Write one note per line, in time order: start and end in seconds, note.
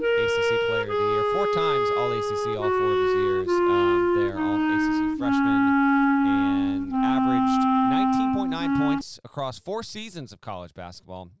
0.00 0.86 A#4
0.86 2.58 G#4
2.58 3.44 F#4
3.44 4.30 F4
4.32 5.16 D#4
5.16 6.87 C#4
6.87 8.57 C4
8.57 9.00 C#4